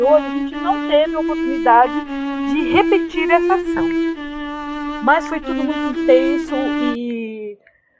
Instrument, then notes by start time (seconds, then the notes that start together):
viola
0.00 C#4
0.52 D4
1.04 E4
1.83 D4
2.05 C#4
2.57 E4
3.13 F4
3.65 E4
4.15 D4
5.42 C4
5.68 D4
5.94 E4
6.48 D4